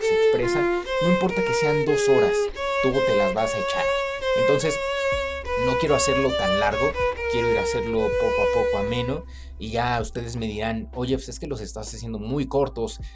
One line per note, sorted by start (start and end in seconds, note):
0.00 0.42 A4
0.42 0.84 F4
0.85 1.27 C5
1.29 1.86 A#4
1.86 2.49 G#4
2.55 2.92 C#5
2.92 3.34 C5
3.37 4.20 C#5
4.20 4.60 C5
4.60 5.44 C#5
5.45 5.87 B4
5.87 6.28 C#5
6.28 6.70 D5
6.72 6.93 C#5
6.94 7.15 B4
7.16 7.97 A#4
7.97 9.23 B4